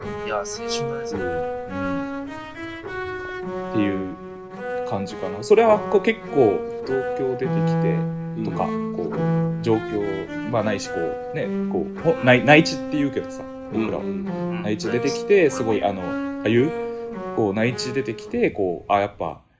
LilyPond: \new Staff \with { instrumentName = "double bass" } { \time 4/4 \tempo 4 = 105 gis4 ais4 b4 cis'4 | dis'8 e'8 fis'4 fis2 | b4 gis4 fis4 ais4 | b4 e2 a4 |
e4 f'8 e'8 d'8 c'8 b4 | g4 c'2. | gis8 g8 f4 ais4 c'4 | cis'4 ais4 fis4 gis4 | }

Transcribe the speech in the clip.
いや、青春だね、それうん。うん。なんかっていう感じかな。それはこう結構東京出てきてうん。と。か、こう状況まあないしこうねこうほ内内地って言うけどさ僕らは、うんうんうん。内地出てきてすごいあのああいうこう内地出てきてこうあやっぱ